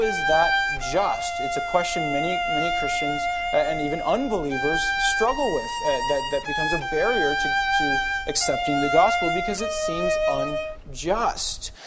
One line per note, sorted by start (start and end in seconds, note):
0.00 0.78 G5
0.80 4.49 F5
4.49 5.27 G5
5.27 6.44 A#5
6.44 6.80 G#5
6.80 8.36 G5
8.40 9.57 F5
9.59 10.76 D#5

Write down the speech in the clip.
is that just? It's a question many, many Christians uh, and even unbelievers struggle with, uh, that, that becomes a barrier to, to accepting the gospel because it seems unjust.